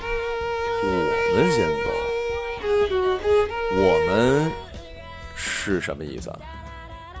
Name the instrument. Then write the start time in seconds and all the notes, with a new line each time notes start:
violin
0.00 A#4
2.61 G#4
2.90 F#4
3.22 G#4
3.49 A#4